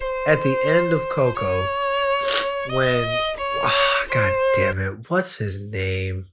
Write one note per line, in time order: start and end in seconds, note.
0.00 1.35 C5
1.35 2.69 C#5
2.69 3.36 D#5
3.37 4.05 C#5
4.08 4.73 C5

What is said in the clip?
at the end of Coco, when God damn it, what's his name?